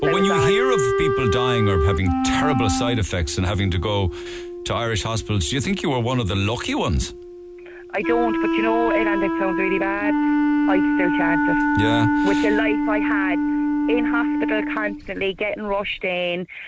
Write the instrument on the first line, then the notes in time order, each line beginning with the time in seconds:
clarinet
0.00 G4
2.01 C4
3.01 F4
8.00 E4
9.99 D4